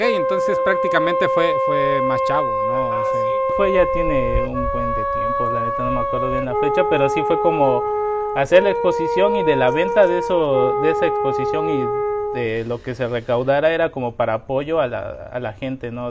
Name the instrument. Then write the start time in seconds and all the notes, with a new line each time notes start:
saxophone
0.00 C5
4.51 C#5
6.45 G#4
8.49 A#4
10.47 G#4